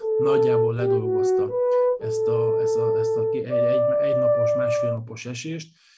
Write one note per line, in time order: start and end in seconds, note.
0.00 0.75 A4
0.77 1.00 G4
1.00 1.48 F#4
1.48 1.98 B4
2.00 3.48 A4
3.48 4.97 D5